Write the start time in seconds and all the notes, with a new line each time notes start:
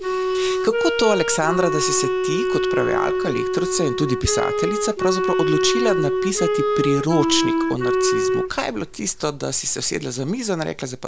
0.00 F#4
0.69 A#4
1.42 F#4
4.23 G#4
4.97 F#4
6.34 G#4
7.06 E4
7.77 F#4